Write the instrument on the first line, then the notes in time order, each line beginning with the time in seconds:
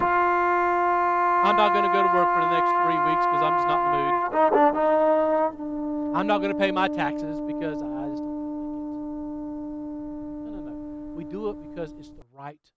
trombone
0.00 F4
4.32 D#4
4.53 D4
4.73 D#4
5.52 D4